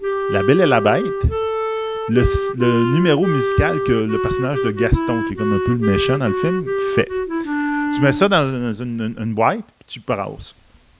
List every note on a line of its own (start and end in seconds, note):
0.00 1.28 G4
1.28 2.13 A4
2.13 2.55 G4
2.57 3.19 F4
3.19 4.04 G4
4.05 4.48 F#4
4.51 4.73 G4
4.73 4.90 F#4
4.90 5.33 E4
5.34 5.76 F#4
5.79 6.21 G4
6.21 6.62 F#4
6.62 7.05 G4
7.06 7.26 F#4
7.26 7.44 E4
7.44 8.29 D4